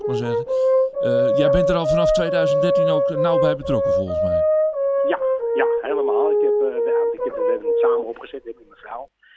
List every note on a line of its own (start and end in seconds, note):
0.00 0.22 G#4
0.23 0.45 A#4
0.46 0.91 C5
0.93 1.80 C#5
1.80 2.24 D#5
2.24 3.13 C#5
3.13 3.58 C5
3.61 4.06 C#5
4.07 4.73 D#5
4.73 5.17 C#5
5.18 5.40 C5
5.40 5.84 A#4
5.85 6.72 G#4
6.72 7.17 A#4
7.18 7.29 B4
7.30 7.37 C#5
7.37 7.60 B4
7.63 8.08 A#4